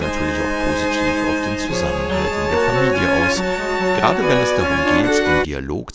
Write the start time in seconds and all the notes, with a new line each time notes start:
0.00 G#3 D#4 C5 G#5
1.68 F3 G#4 C#5
2.08 F#3 A5
2.29 G#3
2.51 A#3 F#4
2.73 C4
2.92 C#4 F4 G#5
3.36 F#3 F#4 A5
3.57 G#3
3.78 F#3
4.19 B3 D5 G#5
4.61 C#4 F4 C#5
4.83 D4
5.03 F#4 A4 F#5
5.24 B4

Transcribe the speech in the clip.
natürlich auch positiv auf den Zusammenhalt in der Familie aus, gerade wenn es darum geht, den Dialog